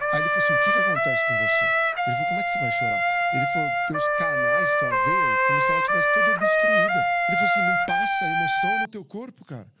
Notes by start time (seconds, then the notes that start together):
0.00 D5
0.95 E5
1.96 F5
3.93 D5
4.91 C5
5.87 D5
6.40 D#5
6.88 F5
7.88 G5